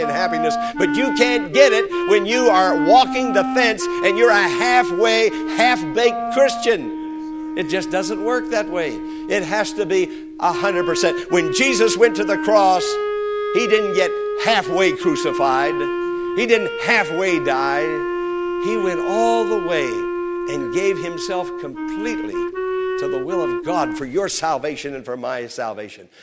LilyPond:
\new Staff \with { instrumentName = "clarinet" } { \time 4/4 \tempo 4 = 80 ais4 d'4 g'8 f'8 dis'8 d'8 | c'4 f'2 dis'4 | ais4 dis'2.~ | dis'2 f'4 fis'8 f'8 |
dis'4 gis'2~ gis'8 fis'8 | f'2 ais'4 f'4~ | f'1~ | f'4 dis'8. f'16 fis'4 f'8 dis'8 | }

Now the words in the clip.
and happiness, but you can't get it when you are walking the fence and you're a halfway, half baked Christian. It just doesn't work that way. It has to be 100%. When Jesus went to the cross, he didn't get halfway crucified, he didn't halfway die. He went all the way and gave himself completely to the will of God for your salvation and for my salvation.